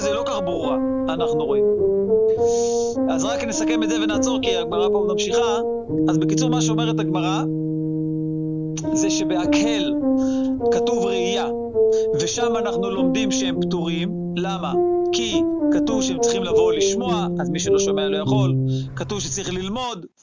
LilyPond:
\new Staff \with { instrumentName = "tuba" } { \time 4/4 \tempo 4 = 102 cis'4 c'4 ais8 gis8 g8 a8 | ais4 c'8 cis'8 dis'4 c'8 ais8 | gis4 ais4 dis2~ | dis2. dis'4 |
d'4 c'4 ais2 | a4 ais4 c'4 f4~ | f4 f'4 e'8 d'8 c'8 ais8 | a8 g8 f4 g4 c4 | }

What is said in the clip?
זה לא כך ברורה, אנחנו רואים. אז רק נסכם את זה ונעצור, כי הגמרא פה ממשיכה. אז בקיצור, מה שאומרת הגמרא, זה שבהקהל כתוב ראייה, ושם אנחנו לומדים שהם פטורים. למה? כי כתוב שהם צריכים לבוא לשמוע, אז מי שלא שומע לא יכול. כתוב שצריך ללמוד,